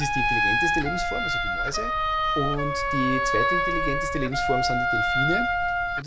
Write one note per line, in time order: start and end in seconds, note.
0.00 0.85 G#5
0.85 1.70 F5
1.73 2.57 D#5
2.57 4.28 C#5
4.31 6.02 F5